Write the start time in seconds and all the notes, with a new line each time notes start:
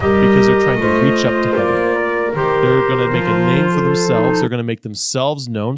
0.00 G3 G4 A#4 D#5
0.75 A3 F4 C5
1.56 A#3 D5
1.95 A#4
2.34 D#3 G4 C5
3.12 F3 F4
3.71 A4
4.12 D#4